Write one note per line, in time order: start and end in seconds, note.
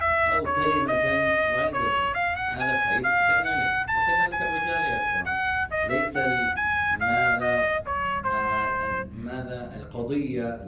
0.00 0.43 E5
0.45 0.86 C#5
0.86 1.72 D#5
1.72 2.14 C#5
2.14 2.35 F5
2.36 2.57 F#5
2.59 3.01 G#5
3.03 3.44 F5
3.44 3.87 F#5
3.87 4.30 A5
4.31 5.25 G#5
5.25 5.67 F#5
5.70 5.89 D#5
5.89 6.10 E5
6.14 6.56 F#5
6.56 6.98 G#5
7.00 7.40 F5
7.40 7.83 D#5
7.85 8.23 C#5
8.23 9.09 C5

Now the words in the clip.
أو كلمة واحدة هذا خير. كذلك. وكذلك الرجال يا إخوان. ليس ماذا آه، ماذا القضية